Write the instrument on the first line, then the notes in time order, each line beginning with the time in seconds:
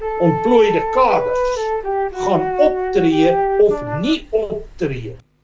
flute
0.00 A4
1.06 B4
1.56 A4
1.83 G4
2.12 F#4
3.11 G4
3.68 D4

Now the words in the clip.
ontplooide kaders, gaan optree of nie optree